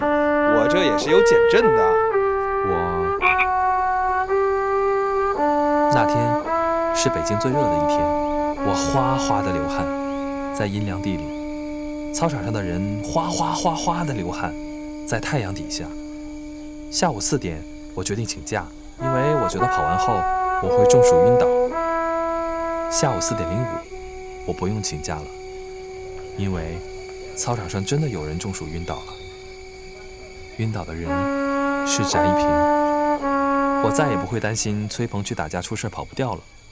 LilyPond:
\new Staff \with { instrumentName = "trombone" } { \time 4/4 \tempo 4 = 56 d'4 ais'8 a'8 g'4 fis'4 | g'4 d'4 e'4 d'4 | cis'2 d'2~ | d'1~ |
d'4.~ d'16 e'8 fis'4 b8.~ | b16 e'2 fis'4.~ fis'16~ | fis'1~ | fis'4 cis'4 d'4 cis'4 | }